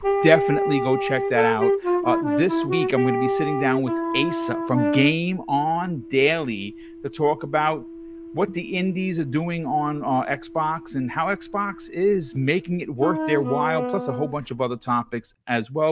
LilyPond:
\new Staff \with { instrumentName = "saxophone" } { \time 4/4 \tempo 4 = 134 g'2. a'8 g'8 | f'8 e'8 d'8 e'8 fis'8 g'4.~ | g'8 e'2 d'4 e'8~ | e'1~ |
e'1~ | e'1~ | e'1~ | e'4 dis'4 b2 | }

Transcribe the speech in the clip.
definitely go check that out. Uh, this week, I'm going to be sitting down with Asa from Game On Daily to talk about what the indies are doing on uh, Xbox and how Xbox is making it worth their while, plus a whole bunch of other topics as well.